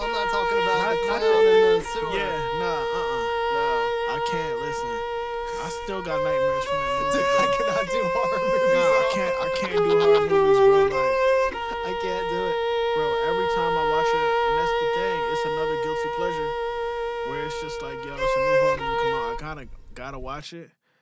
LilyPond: \new Staff \with { instrumentName = "violin" } { \time 4/4 \tempo 4 = 99 ais'2 a'4 ais'4~ | ais'1~ | ais'2 c''4 cis''4~ | cis''4 c''2. |
gis'4 g'4 c''4 ais'4~ | ais'1~ | ais'1~ | ais'2 c''4 ais'4 | }